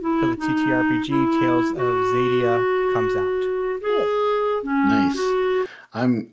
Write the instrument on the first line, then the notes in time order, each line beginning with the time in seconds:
clarinet
0.00 E4
0.37 D#4
1.08 E4
1.75 F#4
3.80 G#4
4.63 C#4
5.14 F#4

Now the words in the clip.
the TTRPG Tales of Xadia comes out. Cool. Nice. I'm